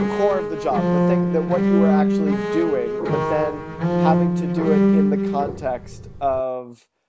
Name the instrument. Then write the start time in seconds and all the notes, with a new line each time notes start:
double bass
0.00 G#3
0.76 F3
1.54 G3
2.30 G#3
3.09 D#3
3.81 F3
4.64 G3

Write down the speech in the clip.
Core of the job, the thing that what you were actually doing, but then having to do it in the context of